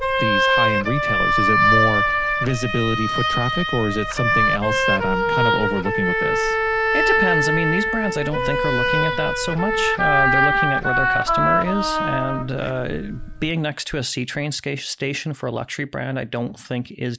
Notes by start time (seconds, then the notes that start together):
0.00 C5
0.84 D5
2.47 D#5
4.16 D5
4.61 C5
5.00 A#4
5.84 A4
8.31 B4
9.57 A4
9.98 G4
10.83 F#4
11.26 E4
11.64 D#4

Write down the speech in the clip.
these high end retailers? Is it more visibility, foot traffic, or is it something else that I'm kind of overlooking with this? It depends. I mean, these brands I don't think are looking at that so much. Uh, they're looking at where their customer is, and uh, being next to a C train station for a luxury brand, I don't think is